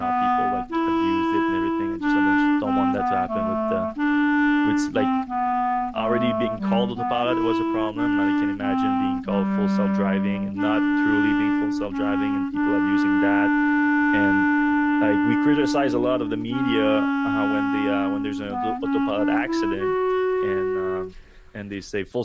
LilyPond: \new Staff \with { instrumentName = "clarinet" } { \time 4/4 \tempo 4 = 91 b4 e'2 d'4 | c'8 b8 a4 d'4. c'8 | b4 a4 g8 b8 e'4 | d'4 c'4 g2 |
d'2 cis'4 d'4~ | d'1~ | d'4 cis'2. | b8 cis'8 d'8 e'8 fis'2 | }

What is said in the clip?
how people like abused it and everything. I just I don't, don't want that to happen with uh, with like already being called autopilot was a problem. Now you can imagine being called full self driving and not truly being full self driving, and people abusing that. And like we criticize a lot of the media uh, when they uh, when there's an autopilot accident and um, and they say full